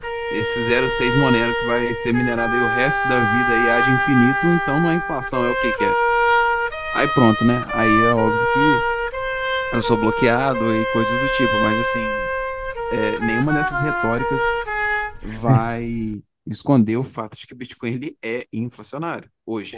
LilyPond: \new Staff \with { instrumentName = "oboe" } { \time 4/4 \tempo 4 = 127 ais'1~ | ais'8 gis'8 g'2.~ | g'2.~ g'16 c''8.~ | c''16 ais'2 dis''4.~ dis''16~ |
dis''16 d''4 ais'2 c''8.~ | c''8. ais'4. c''4.~ c''16~ | c''2. ais'4 | gis'8 fis'8 f'4 ais'4 gis'4 | }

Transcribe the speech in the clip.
Esse zero vírgula seis Monero que vai ser minerado aí o resto da vida aí ad infinito, então não é inflação, é o que que é? Aí pronto, né? Aí é óbvio que eu sou bloqueado e coisas do tipo, mas assim, é, nenhuma dessas retóricas vai esconder o fato de que o Bitcoin ele é inflacionário hoje.